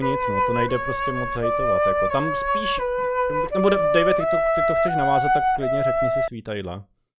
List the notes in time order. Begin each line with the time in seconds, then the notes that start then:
0.00 B4
0.68 C#5
1.41 D5
2.09 C#5
2.78 B4
3.50 D5
4.19 E5
4.87 F#5
5.59 E5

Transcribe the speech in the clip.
nic, no, to nejde prostě moc hejtovat, jako tam spíš, bych, nebo David, ty to, ty to chceš navázat, tak klidně řekni si svý tadyhle.